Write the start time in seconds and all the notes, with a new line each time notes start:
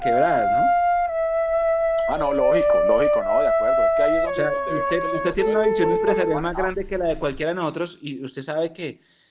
0.00 F5
1.07 E5
2.16 D5
3.20 E5
4.26 C#5
5.37 A4